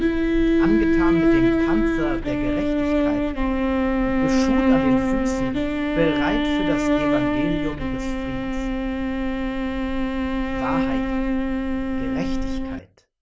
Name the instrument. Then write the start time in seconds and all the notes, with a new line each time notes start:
viola
0.00 E4
2.23 D4
3.34 C4
5.54 D4
7.78 C4